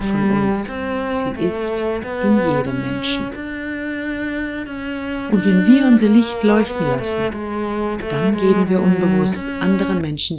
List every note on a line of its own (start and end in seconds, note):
0.00 0.65 G3
0.68 1.35 C4
1.35 2.02 A3
2.03 2.65 B3
2.65 3.32 C#4
3.35 4.66 D4
4.66 5.32 C#4
5.33 6.00 D4
6.01 6.67 A#3
6.67 6.98 B3
6.98 7.32 A3
7.33 7.99 G#3
8.01 8.33 A3
8.33 8.66 G#3
8.66 9.32 F#3
9.35 10.01 C#4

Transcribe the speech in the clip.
von uns, sie ist in jedem Menschen. Und wenn wir unser Licht leuchten lassen, dann geben wir unbewusst anderen Menschen